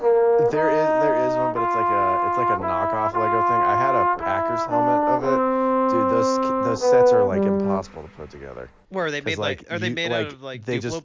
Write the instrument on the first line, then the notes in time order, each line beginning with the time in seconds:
trombone
0.00 A#3
0.52 D#4
1.55 F4
2.61 E4
3.14 F4
4.18 E4
4.69 D4
5.24 C4
6.79 B3
7.30 G3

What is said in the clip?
There is there is one, but it's like a it's like a knockoff Lego thing. I had a Packers helmet of it, dude. Those those sets are like impossible to put together. Where are they made like, are they you- made out of like they Duplo just